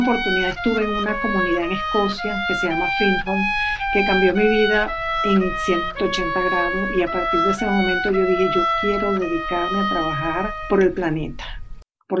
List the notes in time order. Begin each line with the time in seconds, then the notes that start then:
0.00 F#5
0.56 F5
0.80 D#5
1.06 C#5
1.61 D#5
2.17 F5
2.69 G5
3.26 G#5
3.79 G5
4.34 F#5
4.86 E5
5.39 D#5
5.95 C#5
7.06 E5
7.57 F#5
8.13 E5
9.20 D#5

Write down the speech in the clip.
oportunidad estuve en una comunidad en Escocia que se llama Findholm, que cambió mi vida en 180 grados y a partir de ese momento yo dije, yo quiero dedicarme a trabajar por el planeta por